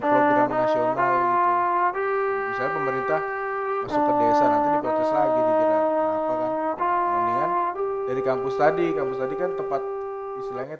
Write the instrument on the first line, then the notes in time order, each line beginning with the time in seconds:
trombone
0.01 D4
0.50 D#4
0.97 F4
1.94 G4
3.89 D4
4.83 D#4
6.78 F4
7.74 G4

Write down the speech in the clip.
program nasional gitu. Misalnya pemerintah masuk ke desa nanti diprotes lagi dikira kenapa kan? Nah, mendingan dari kampus tadi. Kampus tadi kan tempat istilahnya